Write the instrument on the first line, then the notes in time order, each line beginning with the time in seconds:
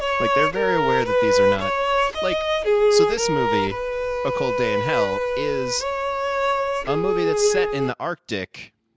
violin
0.00 C#5
0.54 A#4
1.05 B4
1.59 C#5
2.14 D#5
2.64 G#4
3.16 A#4
3.69 B4
5.80 C#5
6.87 G#4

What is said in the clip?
Like they're very aware that these are not like so this movie, A Cold Day in Hell, is a movie that's set in the Arctic,